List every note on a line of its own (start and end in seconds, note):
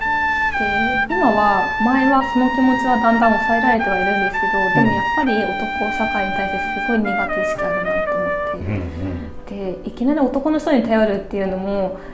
0.00 0.52 A5
0.52 1.06 G5
1.09 2.17 A5
2.20 3.22 A#5
3.22 3.76 A5
3.78 4.32 G5
4.33 4.84 A5
4.84 5.25 A#5
5.26 7.01 G5
7.04 7.28 F5
7.28 7.55 D#5
7.57 7.84 D5
7.84 8.06 D#5
8.06 8.60 D5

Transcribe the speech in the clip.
で今は前はその気持ちはだんだん抑えられてはいるんですけどでもやっぱり男社会に対してすごい苦手意識あるなと思って。うんうん。でいきなり男の人に頼るっていうのも